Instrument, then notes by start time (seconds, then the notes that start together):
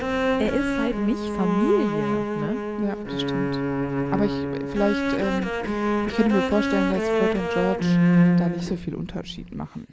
cello
0.00 C4
0.48 C#4
0.91 G#3
3.05 C#3
4.76 C#4
5.22 C4
5.42 A#3
5.66 G#3
6.09 A#3
6.30 C4
6.52 C#4
6.95 A3
7.35 A#3
7.80 F3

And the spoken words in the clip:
er ist halt nicht Familie, ne? Ja, das stimmt. Aber ich, vielleicht, ähm, ich könnte mir vorstellen, dass Fred und George da nicht so viel Unterschied machen.